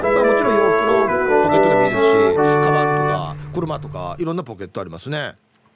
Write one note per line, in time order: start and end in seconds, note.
0.00 0.44 G#3
0.00 1.28 E4
0.00 0.43 B4
0.00 0.23 E5
0.23 0.43 D5
0.43 0.86 A3
0.43 0.87 A4
0.43 1.07 C#5
0.86 1.08 A#3
0.86 1.07 G4
1.07 1.26 B3
1.07 1.49 F#4
1.07 1.48 B4
1.26 1.47 A3
1.26 1.91 D4
1.48 1.92 G3
1.48 1.91 B4
1.48 2.33 E5
1.91 2.35 A3
1.91 2.34 C#4
1.91 3.19 A4
2.35 3.20 D3
2.35 3.22 F#4
2.35 3.21 D5